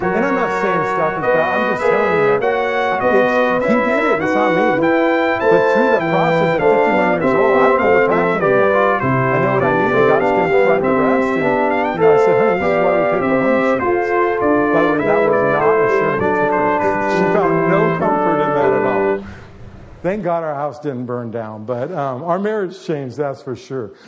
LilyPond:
<<
  \new Staff \with { instrumentName = "trumpet" } { \time 4/4 \tempo 4 = 100 cis''2 dis''4 e''4 | fis''4 dis''4 e''4 fis''4 | g''4 a''4 g''4 f''4 | e''4 f''8 e''8 d''4 c''4 |
d''4 f''4 e''4. f''16 g''16 | f''2 e''4 c''4 | d''4 e''8 d''8 c''4 d''8 c''8 | b'4 c''4 a'4 b'4 | }
  \new Staff \with { instrumentName = "horn" } { \time 4/4 ais'2 b'2 | cis''4 b'4. ais'8 b'4~ | b'4 c''4 b'4 c''8 d''8 | g'4 c''8 a'8 b'4 g'4~ |
g'1 | c''4 d''4 c''4 a'4~ | a'4 b'4 a'2 | g'2 a'4. g'8 | }
  \new Staff \with { instrumentName = "trombone" } { \time 4/4 fis'2. gis'4 | fis'2 e'4 fis'4 | e'2. d'4 | c'2 g'8 f'8 e'4 |
d'8 c'8 d'8 b8 c'4 d'4 | a'4 g'2 f'4~ | f'4 e'2 d'4~ | d'4 e'4 d'2 | }
  \new Staff \with { instrumentName = "tuba" } { \time 4/4 fis2 b4 ais8 gis8 | ais4 b4 cis'4 dis'4 | e'4 a4 e4 a8 b8 | c'8 b8 a8 f8 g4 c4 |
b8 a8 b8 g8 c'4 b4 | a4 b4 c'4 f'4 | d'4 gis4 a8 g8 fis4 | g8 f8 e4 fis4 g4 | }
>>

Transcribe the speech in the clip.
And I'm not saying stuff is bad. I'm just telling you, man, it's, He did it. It's not me. But through the process at 51 years old, I don't overpack anymore. I know what I need, and God's going to provide the rest. And, you know, I said, honey, this is why we pay for home insurance. By the way, that was not assuring to her. She found no comfort in that at all. Thank God our house didn't burn down, but um, our marriage changed, that's for sure.